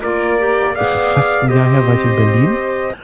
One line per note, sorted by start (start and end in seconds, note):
0.00 0.75 A#3
0.00 0.38 F4
0.00 0.73 A#4
0.00 0.75 D5
0.38 0.75 G4
0.75 1.48 B3
0.75 1.46 G#4
0.75 1.48 D5
0.75 1.48 F5
1.46 2.94 C4
1.46 2.93 G4
1.46 2.94 C5
1.46 2.94 D#5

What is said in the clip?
oh, es ist fast ein Jahr her, war ich in Berlin